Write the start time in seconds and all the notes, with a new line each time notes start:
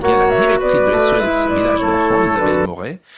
0.00 A#3 F#4 C#5 F#5
0.30 E5
0.59 B3 B4 D5
0.91 A3
1.19 G#3 E4 E5
1.49 D5
1.78 A3 A4 C#5
2.37 D3 F#4 B4